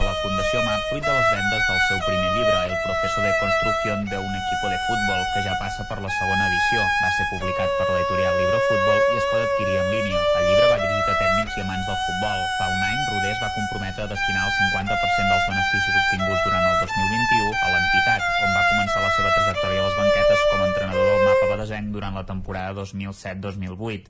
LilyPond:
\new Staff \with { instrumentName = "violin" } { \time 4/4 \tempo 4 = 89 dis''4. e''8 fis''4 dis''4 | e''2 fis''2~ | fis''4 gis''2 cis''4~ | cis''2. d''4 |
e''4 fis''2.~ | fis''4 g''4 f''4 g''4 | e''4 a''4 g''4 f''4 | e''4 d''2 c''4 | }